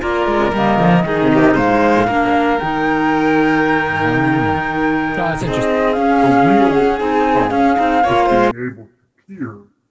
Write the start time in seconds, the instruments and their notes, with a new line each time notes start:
0.00 cello A#3, clarinet F4, violin A#4, flute D5
0.26 cello G#3
0.52 cello G3, clarinet A#3, flute D#5
0.78 cello F3
1.03 cello D#3, clarinet D#4, violin G#4
1.34 violin G4
1.54 cello G#3, violin C5, flute F5
2.06 cello A#3, clarinet D4, violin A#4
2.59 cello D#3, clarinet D#4, flute G5
5.45 cello C4, violin G#4, flute D#5
5.92 clarinet C#4, cello C#4, flute F5
6.71 flute F#5
6.97 cello C4, clarinet D#4, flute G#5
7.49 clarinet C#4, cello C#4, flute F5
7.75 cello C4, clarinet D#4
8.03 cello A#3, clarinet F4, violin C#5
8.26 cello G#3, violin C5